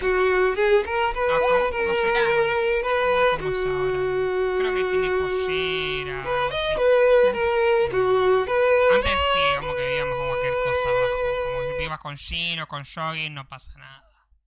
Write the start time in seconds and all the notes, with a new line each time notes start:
0.01 F#4
0.55 G#4
0.85 A#4
1.14 B4
1.71 A#4
2.82 B4
3.40 F#4
6.24 B4
6.51 D#5
6.77 B4
7.33 A#4
7.92 F#4
8.47 B4
9.02 C#5
9.61 B4